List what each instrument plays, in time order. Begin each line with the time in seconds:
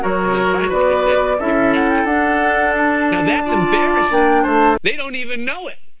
0.00 bassoon F#3, clarinet F#4, oboe A#4, flute C#5
0.68 bassoon B3, oboe B4, flute D5
1.38 bassoon C#4, clarinet E4, oboe A4, flute E5
1.74 flute F#5
1.89 flute G5
2.04 bassoon D4, clarinet D4, flute F#5
2.77 flute A5
3.44 clarinet F4, oboe D5
4.10 bassoon A#3, clarinet D4, flute G5
4.42 bassoon A3, oboe C5, flute A5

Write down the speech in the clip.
And then finally, he says, You're naked. Now that's embarrassing. They don't even know it.